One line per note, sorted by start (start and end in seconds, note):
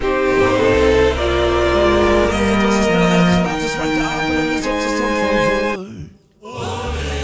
0.00 1.12 C4
0.00 1.16 D#4
0.00 0.57 G4
0.00 1.17 C5
0.57 1.13 A4
1.12 1.70 A#3
1.12 2.32 F4
1.12 4.60 A#4
1.12 2.31 D5
1.73 2.30 G#3
2.30 2.87 G3
2.30 3.45 A#3
2.30 3.45 D#5
2.87 3.45 F3
3.45 4.62 D#3
3.45 5.76 D#4
3.45 4.60 G5
4.62 5.76 G#3
4.62 5.76 C5
4.62 5.76 G#5